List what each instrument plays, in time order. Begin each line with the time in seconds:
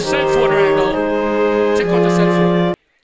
0.00 cello D#3, saxophone D#4, viola G4, clarinet C5
0.48 clarinet C#5
0.93 cello G#3, viola G#4, clarinet C5
1.82 cello F3, saxophone F4, clarinet D5